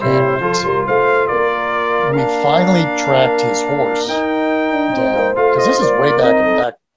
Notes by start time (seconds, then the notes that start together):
0.00 C3 E4 G4 C5
0.40 F3 F4 A4
0.64 G3 A#4
0.85 A3 C5 F5
1.27 A#3 A#4 D5
2.12 D4 F5
4.07 D#4 G5
4.71 D4
4.91 C4 C5
5.15 A#3
5.35 A3 F4 F5
5.57 D#5
5.79 A#3 D5
6.01 A#4
6.21 C4 D#4 D#5
6.43 A4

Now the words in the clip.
And we finally tracked his horse down because this is way back in the back